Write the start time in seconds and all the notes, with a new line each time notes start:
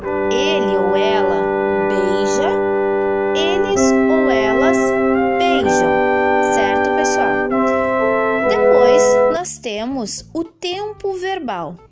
0.00 G3 D4 G4 B4
3.74 C4 E5
5.15 F5
5.62 B3 D4 G5
7.49 C4 E5
7.98 A4
8.41 G#3 B3 B4